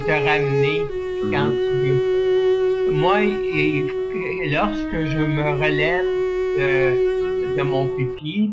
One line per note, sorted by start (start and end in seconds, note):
0.00 0.88 G#4
0.88 4.52 F#4
4.55 5.44 D#4
5.44 8.17 F#4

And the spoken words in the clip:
te ramener quand mhm. tu veux. Moi, et, lorsque je me relève de, de mon pipi,